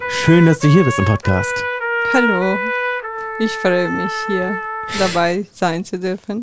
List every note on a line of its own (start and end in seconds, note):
0.00 0.59 B4
0.60 1.21 C#5
1.23 1.80 B4
1.80 2.40 A#4
2.40 3.01 B4
3.02 5.14 A4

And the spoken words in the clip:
Schön, dass du hier bist im Podcast. Hallo, ich freue mich hier dabei sein zu dürfen.